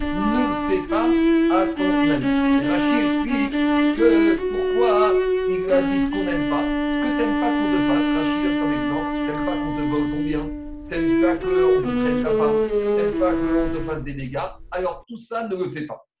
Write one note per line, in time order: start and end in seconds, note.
0.00 0.88 D4
0.88 1.76 E4
1.77 2.20 D4
2.22 2.62 C#4
2.62 3.27 D4
3.28 3.50 C#4
3.52 3.96 D4
3.97 4.37 E4
4.37 5.68 F#4
5.69 6.10 C#4
6.10 10.92 D4
10.94 11.38 E4
11.41 11.83 F#4
11.83 12.25 B3
12.25 12.69 A3
12.69 13.13 G#3
13.13 14.00 E3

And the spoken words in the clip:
ne le fais pas à ton ami. Et Rachid explique que pourquoi il a dit ce qu'on n'aime pas, ce que tu n'aimes pas qu'on te fasse. Rachid donne comme exemple, tu n'aimes pas qu'on te vole ton bien, tu n'aimes pas qu'on te prenne ta femme, tu n'aimes pas qu'on te fasse des dégâts. Alors tout ça, ne le fais pas.